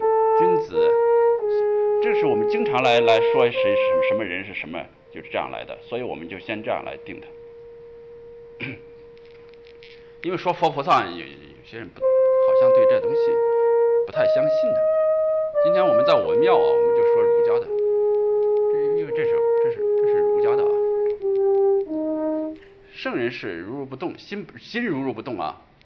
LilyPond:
\new Staff \with { instrumentName = "horn" } { \time 4/4 \tempo 4 = 85 a'4 ais'4 gis'2 | ais'4 c''4 ais'2~ | ais'1~ | ais'1~ |
ais'4 c''4. ais'4. | dis''2 d''4 ais'4~ | ais'4 gis'2 ais'4 | gis'2 g'4 dis'4 | }